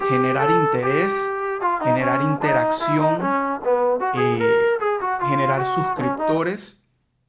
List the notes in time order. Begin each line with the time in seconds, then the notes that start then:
0.00 G4
0.38 A4
0.82 G4
1.61 F4
1.80 D#4
2.00 C#4
2.41 D#4
2.79 E4
2.99 D#4
3.21 C#4
3.64 B3
4.00 F#4
4.16 G#4
4.39 A#4
4.79 G#4
5.01 F#4
5.20 F4
5.57 F#4
5.99 C#4
6.18 D#4